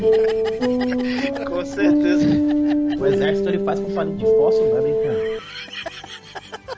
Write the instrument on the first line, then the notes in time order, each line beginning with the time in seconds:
tuba
0.00 A3
0.59 B3
1.19 C#4
1.78 D4
2.99 G3
4.20 A3